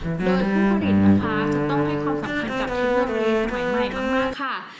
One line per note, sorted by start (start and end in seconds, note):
0.03 0.19 E3
0.19 0.39 F#3
0.41 0.80 G3
0.80 1.21 G2
1.21 2.24 D3
2.26 2.46 D4
2.48 2.68 C4
2.68 3.07 B3
3.07 3.48 A3
3.49 3.90 B3
3.92 4.33 C4